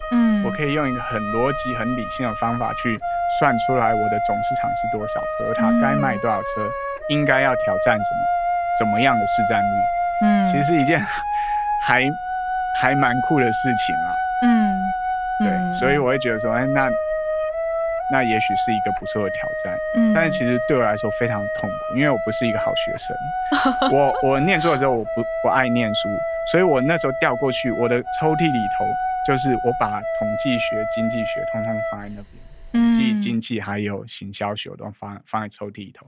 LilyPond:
\new Staff \with { instrumentName = "flute" } { \time 4/4 \tempo 4 = 60 dis''2. f''4~ | f''4 dis''4 cis''4 dis''4 | f''2. gis''4 | fis''1 |
dis''4. e''8 fis''4 dis''4~ | dis''2 e''4 fis''4~ | fis''4 e''2. | fis''2 e''2 | }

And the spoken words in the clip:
嗯，我可以用一个很逻辑、很理性的方法去算出来我的总市场是多少，Toyota 该卖多少车，嗯、应该要挑战什么，怎么样的市占率。嗯，其实是一件还还蛮酷的事情啦。嗯，对，嗯、所以我会觉得说，哎，那那也许是一个不错的挑战。嗯，但是其实对我来说非常痛苦，因为我不是一个好学生。我我念书的时候我不不爱念书，所以我那时候调过去，我的抽屉里头就是我把统计学、经济学通通放在那边，统计、经济还有行销学都放放在抽屉里头。